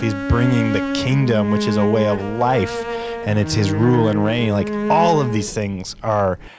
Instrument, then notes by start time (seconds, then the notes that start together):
cello
0.00 C#4
1.10 G#3
2.19 A#3
3.29 D#3
4.37 G#3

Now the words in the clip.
He's bringing the kingdom, which is a way of life, and it's His rule and reign. Like all of these things are